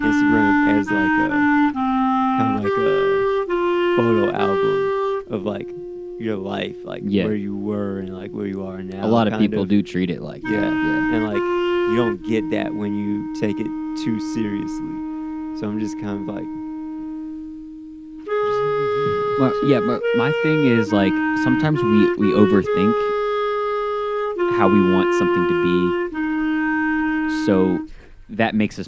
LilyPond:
\new Staff \with { instrumentName = "clarinet" } { \time 4/4 \tempo 4 = 69 d'4 dis'8 d'8 c'4 g'4 | f'4 g'4 f'2~ | f'1 | dis'4 f'4 dis'2~ |
dis'1~ | dis'4 gis'2 ais'4 | dis'4 f'8 fis'8 gis'2 | f'2 dis'2 | }